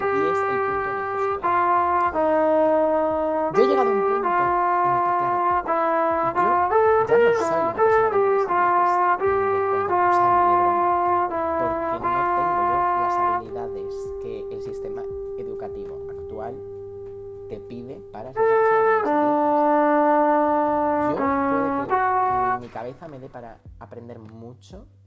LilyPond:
\new Staff \with { instrumentName = "trombone" } { \time 4/4 \tempo 4 = 85 g'2 f'4 dis'4~ | dis'4 g'4 f'2 | e'4 f'8 a'8 ais'8 e'8 a'8 g'8 | f'4 g'4 f'2 |
e'4 f'2 g'4~ | g'1~ | g'2 a'4 d'4~ | d'2 cis'4 fis'4 | }